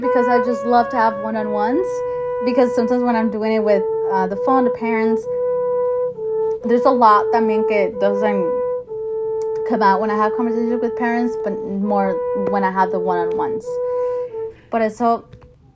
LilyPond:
\new Staff \with { instrumentName = "horn" } { \time 4/4 \tempo 4 = 132 b'4 cis''2 b'4~ | b'2.~ b'8 a'8~ | a'4. b'4 a'4 b'8~ | b'4. a'4 b'4 a'8~ |
a'4. b'2 a'8~ | a'1~ | a'2 b'2 | a'2 b'4. a'8 | }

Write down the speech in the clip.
because I just love to have one on ones. Because sometimes when I'm doing it with uh, the phone, the parents, there's a lot también que doesn't come out when I have conversations with parents, but more when I have the one on ones. But Por eso